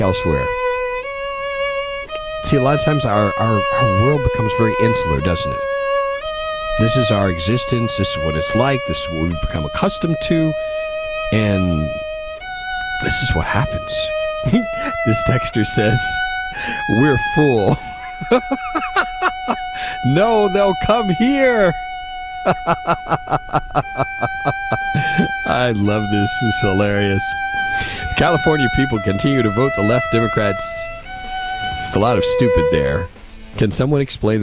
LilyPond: \new Staff \with { instrumentName = "violin" } { \time 4/4 \tempo 4 = 58 b'4 cis''4 dis''4 cis''4 | b'4 cis''4 dis''4 cis''4~ | cis''4 dis''2. | fis''4 dis''4 e''4 fis''4 |
gis''4 fis''2.~ | fis''2. g''4~ | g''4 fis''4 g''4 fis''4 | e''2 fis''4 b'4 | }